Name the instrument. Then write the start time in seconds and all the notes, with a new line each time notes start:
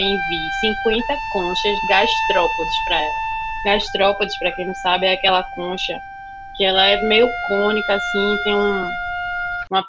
oboe
0.00 G5
0.98 A5
3.85 G5
6.74 F5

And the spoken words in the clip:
envie 50 conchas gastrópodes para ela. Gastrópodes, para quem não sabe, é aquela concha que ela é meio cônica, assim, tem um, uma